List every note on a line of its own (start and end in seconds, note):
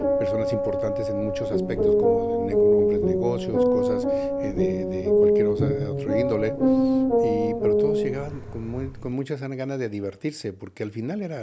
0.00 1.51 C#4
1.51 1.77 F#3
1.77 2.02 G#3
2.02 2.50 A#3
2.50 3.01 G#3
3.02 3.53 F#3
3.53 4.03 B3
4.03 4.53 C#4
4.56 5.04 F#3
5.04 5.55 G#3
5.58 6.07 C#3
6.07 6.58 C#4
6.60 7.10 C4
7.10 7.60 A#3
7.60 8.11 G#3